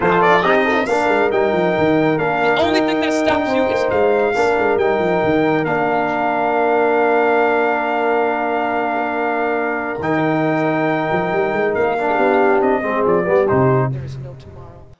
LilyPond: <<
  \new Staff \with { instrumentName = "trumpet" } { \time 4/4 \tempo 4 = 138 c''8 d''8 dis''4 f''4 g''4~ | g''4 f''4 g''2~ | g''4 f''2 g''4~ | g''4 f''2.~ |
f''1~ | f''2. g''4~ | g''2. f''4~ | f''4 dis''4 d''4 c''4 | }
  \new Staff \with { instrumentName = "horn" } { \time 4/4 a'4 g'8 a'8 ais'2~ | ais'1 | c''2 ais'2~ | ais'1~ |
ais'1~ | ais'1~ | ais'2.~ ais'8. gis'16 | g'4. gis'4 g'4. | }
  \new Staff \with { instrumentName = "trombone" } { \time 4/4 f'4 dis'4 d'4 dis'4~ | dis'4 d'4 dis'2~ | dis'2 d'4 dis'4~ | dis'4 d'2.~ |
d'1~ | d'2. dis'4~ | dis'2.~ dis'8 d'8~ | d'4. c'4 b8 dis'4 | }
  \new Staff \with { instrumentName = "tuba" } { \time 4/4 f4 c'4 ais8 gis8 g8 f8 | dis4 ais4 dis'4. d'8 | c'8 ais8 gis4 ais8 gis8 g8 f8 | dis4 ais2.~ |
ais1~ | ais2. dis4~ | dis4. f8 g8 gis8 ais4 | b4 c'8 gis8 f8 g8 c4 | }
>>